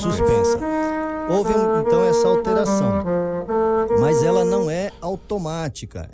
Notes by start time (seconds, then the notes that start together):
0.00 G#3
0.17 A#3
0.59 D#4
1.43 A3
1.83 A#3
2.43 A3
2.64 G3
3.03 F3
3.47 A3
3.87 A#3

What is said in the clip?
suspensa. Houve então essa alteração mas ela não é automática.